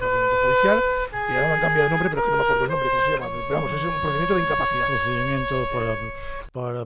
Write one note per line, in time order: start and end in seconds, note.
0.00 1.07 B4
1.12 2.15 G#4
2.15 2.68 A#4
2.68 3.20 C5
3.20 6.41 C#5